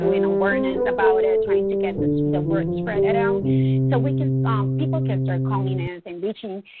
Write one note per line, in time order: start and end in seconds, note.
0.01 0.50 G3
0.50 0.74 C4
0.76 0.98 B3
0.98 1.46 A3
1.46 1.95 G3
1.97 2.45 D3
2.45 2.66 E3
2.66 2.90 F3
2.94 3.42 G3
3.42 5.86 C3